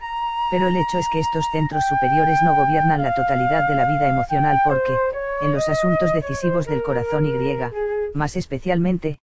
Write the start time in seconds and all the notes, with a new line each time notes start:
0.00 A#5
1.71 G5
2.97 F5
4.29 G5
4.69 C5
5.12 C#5
5.55 D#5
6.21 C#5
6.41 C5
6.65 A#4
7.71 G#4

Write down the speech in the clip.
Pero el hecho es que estos centros superiores no gobiernan la totalidad de la vida emocional porque, en los asuntos decisivos del corazón y griega, más especialmente,